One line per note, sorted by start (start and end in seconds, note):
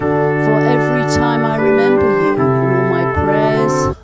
0.00 1.56 D3
0.00 2.36 D4
0.00 1.56 F#4
0.00 1.57 A4
1.57 2.36 G3
1.57 3.18 G4
1.57 1.96 B4
1.97 2.36 C5
2.36 3.13 C3
2.36 3.14 E4
2.36 3.93 A4
3.13 3.92 D3
3.13 3.53 D4
3.13 3.93 F#4
3.56 3.93 C4